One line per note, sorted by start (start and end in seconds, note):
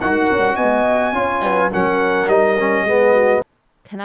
0.00 0.29 D#4
0.00 1.13 F#4
0.00 0.55 A#4
0.00 0.55 F#5
0.31 0.57 C#4
0.55 1.12 B3
0.55 1.12 D#5
0.55 1.70 G#5
1.12 1.69 C#4
1.12 1.70 F4
1.12 1.43 C#5
1.43 1.71 B4
1.71 2.27 F#3
1.71 2.27 C#4
1.71 2.85 A#4
1.71 2.28 F#5
2.27 2.84 G3
2.27 2.56 D#4
2.27 3.42 D#5
2.59 2.87 C#4
2.84 3.42 G#3
2.84 3.42 B3
2.84 3.13 G#4
3.13 3.41 F#4